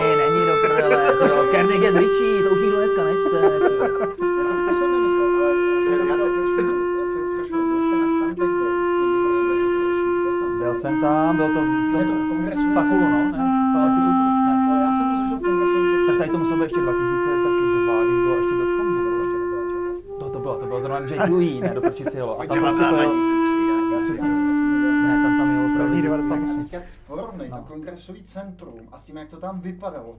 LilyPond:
\new Staff \with { instrumentName = "clarinet" } { \time 4/4 \tempo 4 = 72 a'4 g'2.~ | g'4 f'2.~ | f'4 e'4 f'2~ | f'4 dis'2 d'4 |
c'2~ c'8 f'4 e'8 | f'1 | g'2. e'4~ | e'4 d'2. | }